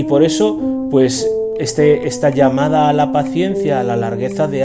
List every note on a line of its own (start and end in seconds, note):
0.00 0.58 D#4
0.59 1.16 C4
1.17 1.75 A3
1.77 2.34 B3
2.36 3.49 C4
3.49 4.63 G3